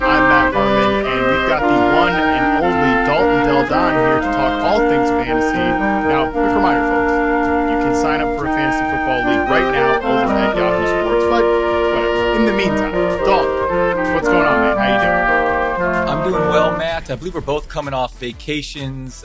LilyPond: <<
  \new Staff \with { instrumentName = "flute" } { \time 4/4 \tempo 4 = 114 c''4 d''4 dis''4 f''4 | g''4 f''2 dis''4 | f''2 g''2 | f''1 |
g''2. f''8 dis''8 | d''8 dis''8 d''2. | dis''8 d''8 c''2 d''4~ | d''4 c''2 ais'4 | }
  \new Staff \with { instrumentName = "oboe" } { \time 4/4 g'4 b'4 c''4 ais'4~ | ais'4 a'4 ais'8 gis'8 g'4 | c''4 ais'2.~ | ais'1~ |
ais'2 dis''8 d''8 c''8 ais'8 | a'4 ais'2.~ | ais'2 a'8 g'8 f'4 | g'2 f'8 dis'8 d'4 | }
  \new Staff \with { instrumentName = "clarinet" } { \time 4/4 dis'4 g'2 f'4 | dis'8 d'8 c'4 d'4 dis'4~ | dis'4 d'4 dis'2 | d'1 |
dis'4. f'8 g'4 c'4 | f'1 | dis'8 f'8 g'4 f'8 dis'8 d'8 c'8 | ais2 a4 f4 | }
  \new Staff \with { instrumentName = "bassoon" } { \time 4/4 c'4 g4 c'4 d'4 | dis'4 f'4 ais4 c'8 ais8 | gis4 ais4 dis8 f8 g8 dis8 | ais1 |
dis'4. d'8 c'8 ais8 a8 g8 | f4 ais2 ais,4 | g8 f8 dis4 f4 ais8 a8 | g8 f8 dis4 f4 ais,4 | }
>>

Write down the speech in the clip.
I'm Matt Harmon, and we've got the one and only Dalton Del Don here to talk all things fantasy. Now, quick reminder, folks you can sign up for a fantasy football league right now over at Yahoo Sports. But whatever. In the meantime, Dalton, what's going on, man? How you doing? I'm doing well, Matt. I believe we're both coming off vacations.